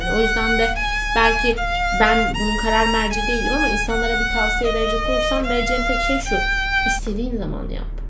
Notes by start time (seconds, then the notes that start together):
0.00 F#5
0.75 G#5
1.56 F5
2.34 A#5
3.10 G#5
3.89 F#5
4.64 D#5
5.44 F5
6.25 G5